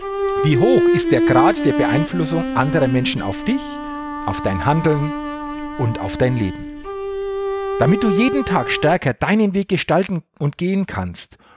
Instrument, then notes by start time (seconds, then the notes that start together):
viola
0.00 G4
0.51 F4
1.03 E4
1.55 D4
2.10 C4
3.15 D4
6.84 G4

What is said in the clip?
wie hoch ist der Grad der Beeinflussung anderer Menschen auf dich, auf dein Handeln und auf dein Leben? Damit du jeden Tag stärker deinen Weg gestalten und gehen kannst